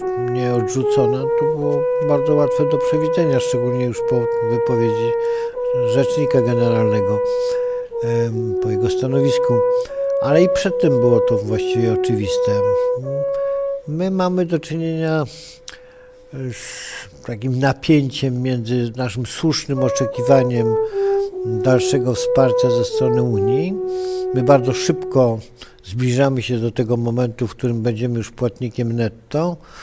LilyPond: \new Staff \with { instrumentName = "horn" } { \time 4/4 \tempo 4 = 76 fis'4 gis'8 ais'8 b'2~ | b'4 ais'2 b'4~ | b'2 ais'8 fis'4 b'8~ | b'8 cis''4 b'4 fis'4 b'8~ |
b'8 cis''4 b'2~ b'8~ | b'1~ | b'4 cis''8 b'8 a'8 g'8 fis'4 | b'4 a'8 g'8 fis'2 | }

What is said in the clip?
nie odrzucona, to było bardzo łatwe do przewidzenia, szczególnie już po wypowiedzi rzecznika generalnego, po jego stanowisku. Ale i przedtem było to właściwie oczywiste. My mamy do czynienia z takim napięciem między naszym słusznym oczekiwaniem dalszego wsparcia ze strony Unii. My bardzo szybko zbliżamy się do tego momentu, w którym będziemy już płatnikiem netto,